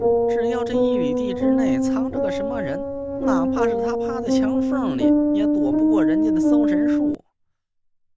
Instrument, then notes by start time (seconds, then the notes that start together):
tuba
0.00 A#3
0.72 B3
1.40 C4
2.14 C#4
3.21 C4
3.56 A#3
4.26 C4
5.00 D4
5.71 D#4
6.42 D4